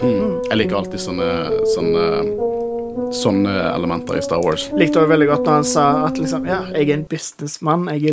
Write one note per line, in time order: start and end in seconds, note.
0.00 0.58 B3
0.61 1.17 F#3
1.17 1.46 B3
1.47 1.77 A3
1.80 2.38 G#3
2.38 2.95 A#3
2.95 4.11 B3
4.11 4.70 C#4
4.71 5.29 D4
5.30 5.87 B3
5.87 6.46 C4
6.47 7.06 F#3